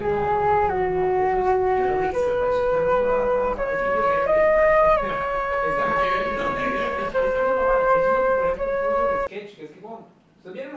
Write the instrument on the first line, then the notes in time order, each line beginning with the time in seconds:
flute
0.00 G#4
0.68 F#4
2.13 B4
3.57 C#5
4.26 D#5
4.96 C#5
7.13 C5
8.57 C#5